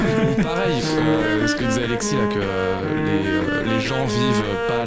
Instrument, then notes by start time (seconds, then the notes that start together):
cello
0.00 A3
0.42 A#3
0.83 D#3
1.21 D#4
1.39 D4
1.62 C4
1.84 A#3
2.00 G#3
2.44 A#3
2.82 D#3
3.23 D#4
3.44 D4
3.65 C4
3.87 A#3
4.06 G#3
4.45 A#3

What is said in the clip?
pareil, euh, ce que disait Alexis là, que euh, les, euh, les gens vivent pas